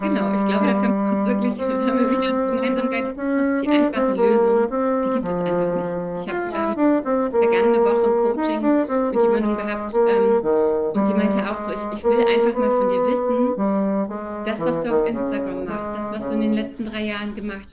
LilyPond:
\new Staff \with { instrumentName = "bassoon" } { \time 4/4 \tempo 4 = 115 g2. c'4~ | c'2 cis'4 d'8 c'8 | ais4 c'4 f2 | f'8 e'8 d'8 c'8 ais2 |
dis'8 d'8 c'8 ais8 gis4 ais4 | dis4 g4 gis4 ais4 | b2 g4 gis4 | e8 dis8 cis4 gis4 cis4 | }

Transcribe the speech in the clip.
Genau, ich glaube, ja. da können wir uns wirklich, da haben wir wieder eine Gemeinsamkeit. Die einfache Lösung, die gibt es einfach nicht. Ich habe ja. ähm, vergangene Woche ein Coaching mit jemandem gehabt ähm, und die meinte auch so, ich, ich will einfach mal von dir wissen, das, was du auf Instagram machst, das, was du in den letzten drei Jahren gemacht